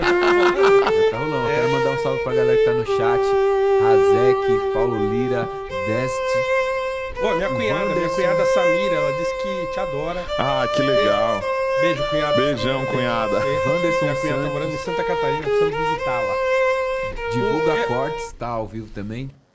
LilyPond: \new Staff \with { instrumentName = "violin" } { \time 4/4 \tempo 4 = 105 f'4 g'8 a'8 ais'2 | a'4 g'2.~ | g'2 c''2~ | c''8 b'8 c''2.~ |
c''2 d''2 | c''4 d''4 c''2~ | c''2 ais'4 gis'8 ais'8 | c''2 ais'2 | }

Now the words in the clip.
Já tá rolando? Já tá rolando. Eu É. quero mandar um salve pra galera que tá no chat. Razek, Paulo Lira, Dest. Ô, minha cunhada, minha Wanderson. cunhada Samira, ela disse que te adora. Ah, que legal. Beijo, cunhada. Beijão, Samira, cunhada. beijo. Wanderson Minha cunhada tá Santos. morando em Santa Catarina, precisamos visitá-la. Divulga O- é- Cortes, tá ao vivo também.